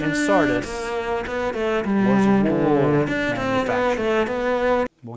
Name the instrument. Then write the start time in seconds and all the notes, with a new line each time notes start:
cello
0.00 D4
0.64 A#3
1.26 B3
1.53 A3
1.85 G3
2.48 D3
3.07 D4
3.36 C4
3.66 B3
3.97 A3
4.27 B3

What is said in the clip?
in Sardis was wool manufacturing. We'll